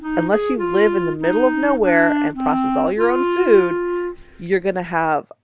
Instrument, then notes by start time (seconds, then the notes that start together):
clarinet
0.00 D#4
0.29 G#4
0.57 F4
1.20 D#4
1.80 D4
2.33 C4
2.96 F4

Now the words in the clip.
unless you live in the middle of nowhere and process all your own food you're going to have